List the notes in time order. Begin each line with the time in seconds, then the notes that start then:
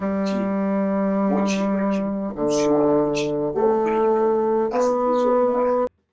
0.00 G3
2.35 D3
3.54 A3
4.70 B3